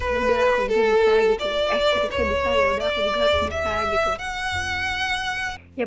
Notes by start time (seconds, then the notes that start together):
0.00 B4
0.68 A4
1.39 D5
2.11 C#5
2.80 D5
3.50 E5
4.18 F#5